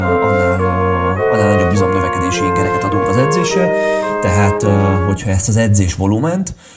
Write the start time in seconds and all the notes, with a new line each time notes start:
0.00 A3 C4 C5 F5
0.56 A#3 F4 A#4 C#5
1.16 A3 F#4 C5 D#5
1.74 A#3 F4 A#4 C#5
2.30 F3 A4 C5
2.87 A#3 A#4 C#5
3.19 G#3
3.48 G3 D#4 D#5
4.02 G#3 G#4 C5
4.60 F3 C#4 C#5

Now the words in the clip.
annál, annál nagyobb izomnövekedési ingereket adunk az edzéssel, tehát hogyha ezt az edzés volument,